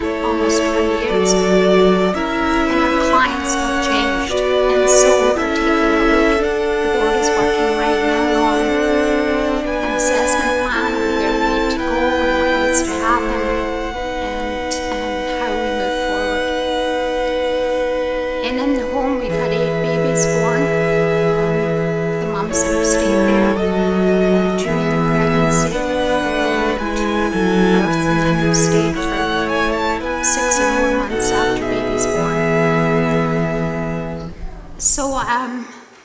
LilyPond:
<<
  \new Staff \with { instrumentName = "violin" } { \time 4/4 \tempo 4 = 56 cis''4 d''4 e''4 fis''4 | d''4 e''4 fis''2~ | fis''4 gis''4 a''4 g''4 | fis''1~ |
fis''2 e''2~ | e''4 cis''4 dis''4 e''4 | fis''4 gis''2 fis''8 gis''16 a''16 | gis''4 fis''8 e''2~ e''8 | }
  \new Staff \with { instrumentName = "violin" } { \time 4/4 a'2 ais'8 b'8 cis''4 | b'4 a'2.~ | a'4 b'4 a'4 b'4 | c''4 b'2.~ |
b'1~ | b'4 a'2 gis'4 | b'4. a'8 b'8 gis'8 cis''4 | b'4 a'8 gis'2~ gis'8 | }
  \new Staff \with { instrumentName = "viola" } { \time 4/4 e'4 fis'4 e'4 cis'4 | fis'4 e'4 d'2~ | d'2 e'2~ | e'4 dis'2.~ |
dis'2 gis'2~ | gis'4 e'4 fis'4 b4 | d'4 e'2.~ | e'8 cis'8 dis'4 b2 | }
  \new Staff \with { instrumentName = "cello" } { \time 4/4 a4 fis4 cis'4 ais4 | b4 cis'4 d'2 | c'4 b4 c'4 b4 | a4 b2.~ |
b2 e2~ | e4 a8 g8 fis4 e4 | b8 a8 gis8 fis8 e4 a4 | b4 b,4 e2 | }
>>